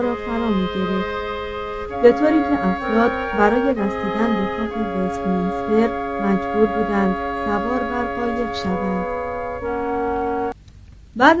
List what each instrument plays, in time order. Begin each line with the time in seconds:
0.00 bassoon G#3, clarinet G#4, oboe C5, flute D#5
1.89 bassoon C#4, oboe C#5, flute F5
2.78 bassoon C4, clarinet A#4, flute G5
3.29 bassoon A#3
3.74 bassoon C4, clarinet G#4, oboe D#5, flute G#5
4.69 bassoon C#4, oboe C#5, flute F5
8.66 bassoon B3
9.60 bassoon A#3, clarinet C#4, flute F#5